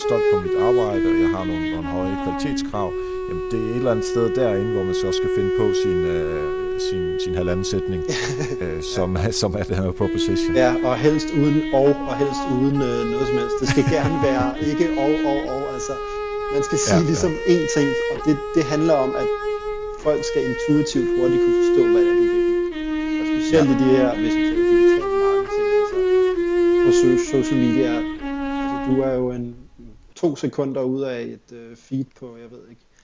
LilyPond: \new Staff \with { instrumentName = "viola" } { \time 4/4 \tempo 4 = 66 gis'8 fis'8 e'8 dis'8 cis'4 fis'4~ | fis'1~ | fis'2. e'4 | dis'4 cis'4 gis'4 cis'4 |
dis'4 gis'2 ais'4 | gis'2 ais'4 f'4~ | f'4 dis'4 cis'8 dis'8 f'8 g'8 | gis'8 fis'8 f'4 dis'4 cis'4 | }